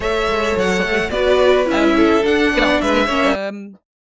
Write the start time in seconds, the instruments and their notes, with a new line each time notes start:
0.00 cello A3, viola A4, violin C#5 E5
0.28 cello G#3
0.57 cello F#3, violin F#5
0.81 cello A3
1.10 cello B3, viola F#4, violin B4 D5
1.65 cello C#4, viola E4, violin E5
1.96 violin A4
2.23 viola D4, cello D4, violin F#5
2.53 cello B3, violin D5
2.80 cello G#3, violin B4 E5
3.05 cello A#3, viola C#4, violin C#5